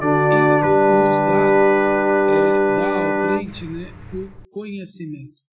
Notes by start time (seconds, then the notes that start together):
0.00 D3 D4 F#4 D5
0.62 G3 G4 B4